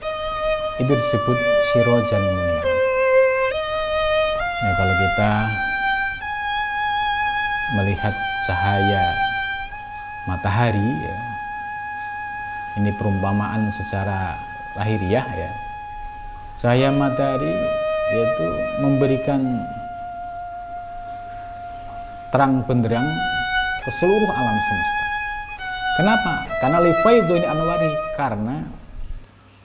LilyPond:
\new Staff \with { instrumentName = "violin" } { \time 4/4 \tempo 4 = 68 dis''4 d''2 c''4 | dis''4 f''4 g''4 gis''4~ | gis''4 g''2 gis''4~ | gis''1~ |
gis''2. dis''4~ | dis''2 f''2~ | f''2 fis''4 gis''4~ | gis''4 fis''4 e''4 dis''4 | }